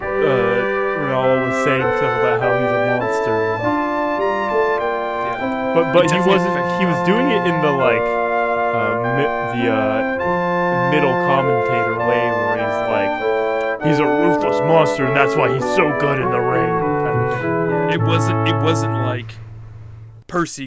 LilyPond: <<
  \new Staff \with { instrumentName = "trumpet" } { \time 4/4 \tempo 4 = 100 d''2 e''4 fis''4 | g''4 a''2 ais''8 a''8 | g''2 a''2~ | a''4 f''2 g''4~ |
g''4 a''2 f''4 | a''4 g''2 fis''4 | e''2 d''4 cis''4 | b'2 a'2 | }
  \new Staff \with { instrumentName = "horn" } { \time 4/4 b'2 c''2 | d''4 a'4 d''2~ | d''4 c''2.~ | c''4 d''2. |
c''1 | d''2 cis''4 a'4 | b'4 a'8 g'8 fis'8 gis'8 a'4~ | a'4 gis'4 e'2 | }
  \new Staff \with { instrumentName = "trombone" } { \time 4/4 g'2. a'4 | g'4 e'4 f'2~ | f'4 e'4 f'2~ | f'1 |
e'4 f'2.~ | f'4 e'8 d'8 e'4 d'4~ | d'4 cis'4 d'8 e'8 fis'4~ | fis'4 e'8 d'8 cis'2 | }
  \new Staff \with { instrumentName = "tuba" } { \time 4/4 g2 c'4 b8 a8 | b4 cis'4 d'4 g8 a8 | ais4 c'4 f2~ | f4 ais2. |
c'4 f2 a4 | ais2 a4 d'4 | gis4 a4 b4 fis8 e8 | d8 b,8 e4 a,2 | }
>>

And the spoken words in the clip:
uh Ranallo was saying stuff about how he's a monster and Yeah. But but he wasn't. He was doing it in the like, uh, mi- the uh, middle commentator way, where he's like, he's a ruthless monster, and that's why he's so good in the ring, kind of thing. Yeah, it wasn't it wasn't like Percy